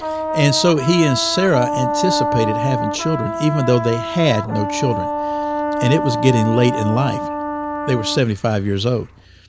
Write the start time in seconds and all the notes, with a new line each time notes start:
0.00 D#4
0.76 E4
1.50 D4
2.98 E4
4.49 D4